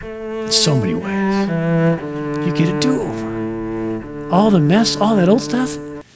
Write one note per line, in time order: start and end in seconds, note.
0.01 1.01 A3
1.02 1.47 G3
1.47 1.97 E3
2.00 3.00 D3
3.00 4.00 A2
4.02 6.01 D3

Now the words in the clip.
in so many ways. You get a do over. All the mess, all that old stuff